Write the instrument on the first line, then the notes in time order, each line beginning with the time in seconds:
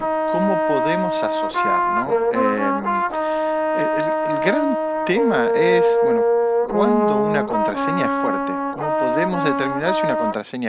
trombone
0.00 D#4
1.54 F4
2.08 A#3
2.33 C4
2.56 C#4
2.85 F4
3.11 D#4
5.14 A#3
6.71 G#3
7.51 D#4
7.73 C#4
8.81 D#4
9.31 C#4
9.83 D#4